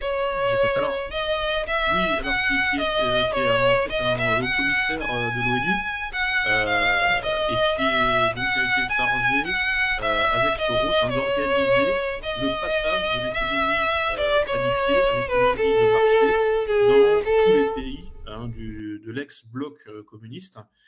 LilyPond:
\new Staff \with { instrumentName = "violin" } { \time 4/4 \tempo 4 = 108 cis''2 dis''4 e''4 | fis''4 dis''4 cis''4 dis''8 e''8 | fis''4 gis''2 fis''4 | f''4 dis''4 e''4 fis''4 |
gis''4 fis''4 e''4 dis''4 | cis''2 dis''2 | e''4. d''8 cis''4. b'8 | a'2 gis'4 a'4 | }